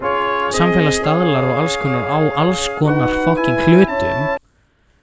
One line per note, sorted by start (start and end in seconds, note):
0.00 0.52 C#4
0.00 0.53 F4
0.00 1.02 G#4
0.00 0.53 C#5
0.52 1.01 C4
0.52 2.84 G#4
0.52 1.04 D#5
1.01 2.82 C#4
1.01 2.83 C#5
1.01 2.85 F5
2.84 3.37 D#4
2.84 3.36 F#4
2.84 3.87 B4
2.84 3.36 F#5
3.36 4.37 E4
3.36 3.88 E4
3.36 3.87 G#5
3.87 4.37 C#4
3.87 4.37 C#5
3.87 4.37 A5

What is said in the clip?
samfélagsstaðlar og alls konar á alls konar fucking hlutum